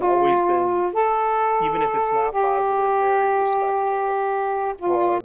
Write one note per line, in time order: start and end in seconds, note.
0.00 0.93 F4
0.93 2.31 A4
2.31 4.75 G4
4.78 5.21 F4